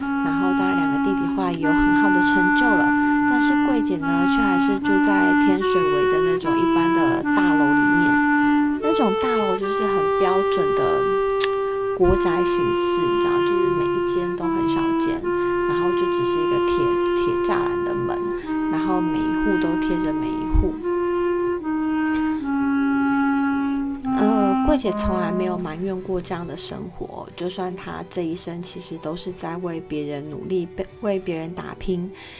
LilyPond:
\new Staff \with { instrumentName = "clarinet" } { \time 4/4 \tempo 4 = 75 cis'2 d'2~ | d'4 cis'4 d'4 fis'4 | e'4 d'2 a'4 | g'2. f'4~ |
f'2 e'4 f'4~ | f'2. dis'4~ | dis'2 f'4 dis'4 | cis'2 c'4 gis4 | }